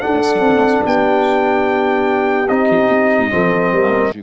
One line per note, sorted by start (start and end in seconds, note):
0.00 2.47 D4
0.00 0.39 D4
0.00 0.85 A4
0.00 0.82 F#5
0.39 0.80 C4
0.85 2.48 B3
0.85 3.32 G4
0.85 2.48 G5
2.48 3.30 C4
2.48 3.30 D#4
2.48 4.12 D#5
3.30 3.71 F3
3.30 4.12 C4
3.30 3.73 A4
3.71 4.12 G3
3.71 4.12 A#4